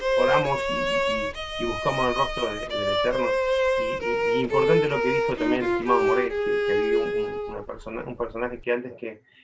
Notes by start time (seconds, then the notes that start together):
0.00 C5
0.44 C#5
1.34 D#5
2.69 D5
3.11 C5
4.00 A#4
4.50 A4
4.89 A#4
5.37 D#4
5.60 F4
5.85 G4
6.29 G#4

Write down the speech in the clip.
oramos y, buscamos el rostro del Eterno. Y, importante lo que dijo también el estimado Moré, que, había un, una persona, un personaje que antes que,